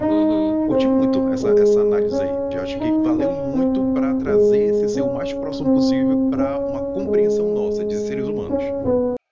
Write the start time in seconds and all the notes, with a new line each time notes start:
0.00 D#4
0.70 C4
1.41 G#3
2.10 C#4
2.80 D#4
3.18 C#4
3.53 C4
4.26 G#3
4.94 C#4
5.63 C4
6.37 C#4
7.05 G#3
8.49 C#4
8.84 B3